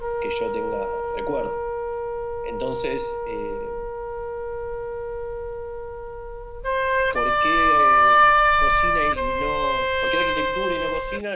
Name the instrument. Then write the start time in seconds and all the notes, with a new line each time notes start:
oboe
0.00 A#4
6.63 C5
7.14 D5
9.16 C5